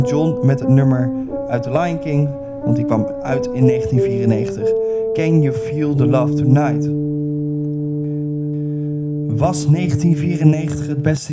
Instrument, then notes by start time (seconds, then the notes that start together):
tuba
0.00 B3
0.61 C4
1.29 C#4
2.61 D4
2.95 C#4
3.28 B3
3.60 A3
3.94 G3
4.58 A3
5.95 D3